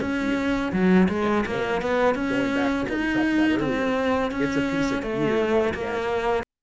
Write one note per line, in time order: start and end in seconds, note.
0.00 0.71 C#4
0.72 1.07 F#3
1.09 1.44 G#3
1.46 1.81 A#3
1.81 2.15 B3
2.15 2.86 C#4
2.89 3.59 D#4
3.59 4.31 C4
4.31 5.02 C#4
5.02 5.73 A3
5.74 6.43 A#3